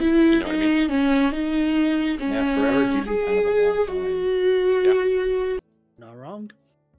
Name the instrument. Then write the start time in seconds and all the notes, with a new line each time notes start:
viola
0.00 E4
0.46 D#4
0.88 C#4
1.32 D#4
2.19 C#4
3.05 G#4
3.87 F#4